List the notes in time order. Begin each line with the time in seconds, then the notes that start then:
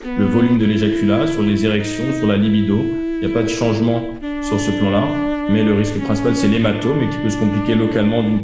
0.03 B3
0.59 E4
1.78 D#4
2.41 E4
4.21 D4
5.98 C#4
6.61 D4